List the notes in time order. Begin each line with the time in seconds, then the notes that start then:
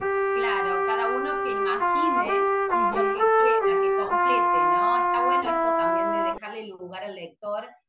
0.00 G4
1.80 F4
2.27 G4
2.70 F4
2.94 G4
3.19 A4
3.61 G4
4.10 F4
5.45 E4